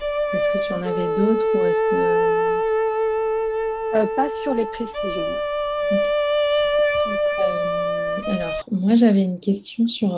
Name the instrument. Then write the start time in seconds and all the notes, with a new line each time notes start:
violin
0.00 D5
0.82 A4
4.93 D5
8.22 D#5